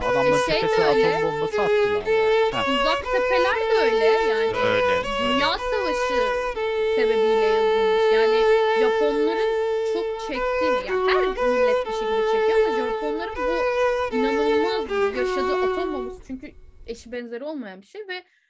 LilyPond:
\new Staff \with { instrumentName = "violin" } { \time 4/4 \tempo 4 = 119 b'4 a'2 gis'4 | a'4 cis''4 b'4 a'4~ | a'4 b'4 cis''4 b'4~ | b'4 a'2.~ |
a'1~ | a'8 b'4 fis'4 b'4 a'8~ | a'2~ a'8 b'4. | a'4. g'8 fis'2 | }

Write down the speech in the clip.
Adamların e şey tepesine atom bombası attılar yani. Ha. Uzak tepeler de öyle yani. Öyle. Dünya öyle. Savaşı sebebiyle yazılmış. Yani Japonların çok çektiğini yani her millet bir şekilde çekiyor ama Japonların bu inanılmaz yaşadığı atom bombası çünkü eşi benzeri olmayan bir şey ve